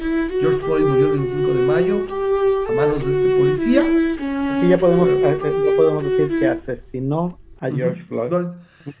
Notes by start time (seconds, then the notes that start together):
0.00 E4
0.29 F#4
0.61 G4
1.17 F#4
2.09 G4
2.65 A4
3.01 F#4
3.57 E4
4.18 C#4
4.79 F#4
5.39 G4
6.00 F#4
6.29 E4